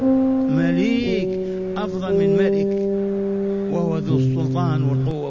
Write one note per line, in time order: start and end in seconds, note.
0.00 1.02 C4
1.04 2.06 F#3
2.06 4.08 G3
4.08 5.09 C3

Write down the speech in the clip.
مليك أفضل من ملك. وهو ذو السلطان والقوة